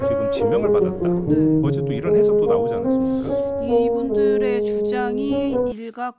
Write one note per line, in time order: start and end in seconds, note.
0.00 0.39 C#4
0.39 0.60 A#3
0.62 0.79 G#3
0.79 0.99 F#3
1.00 1.20 F3
1.26 1.63 D#3
1.63 2.03 C#3
2.05 2.45 G#3
2.45 2.83 A#3
2.83 3.24 C4
3.27 3.68 C#4
3.68 4.08 A#3
4.08 5.29 G#3
5.29 5.50 C#4
5.52 5.72 B3